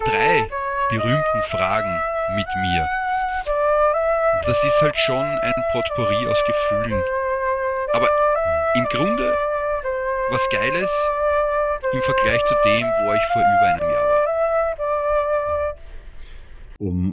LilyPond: \new Staff \with { instrumentName = "flute" } { \time 4/4 \tempo 4 = 122 a'4 cis''4 dis''4 e''4~ | e''4 fis''2 d''4 | e''4 d''4 e''2 | d''2 c''2 |
d''4 e''4 d''2 | c''2 d''2 | c''4 d''4 e''4 f''4 | d''4 e''4 d''2 | }